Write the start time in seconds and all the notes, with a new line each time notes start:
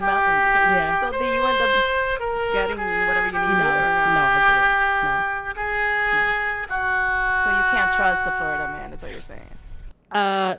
0.00 G4
1.11 C5
2.19 A#4
2.77 G#4
3.32 G4
5.56 G#4
6.69 F#4